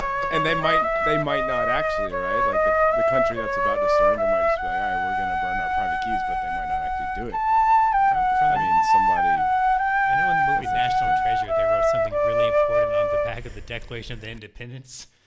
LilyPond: \new Staff \with { instrumentName = "flute" } { \time 4/4 \tempo 4 = 144 cis''4. dis''8 e''4 dis''4~ | dis''4 cis''4 dis''4 e''4 | cis''4 d''4 e''4 fis''4~ | fis''1~ |
fis''4. a''4. g''8 fis''8~ | fis''8 a''4. g''8 fis''4 g''8~ | g''4. fis''2 e''8~ | e''4 d''2. | }